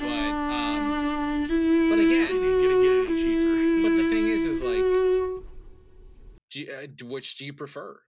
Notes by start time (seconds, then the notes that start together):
0.00 D4
1.49 E4
2.28 F#4
3.07 E4
4.61 F#4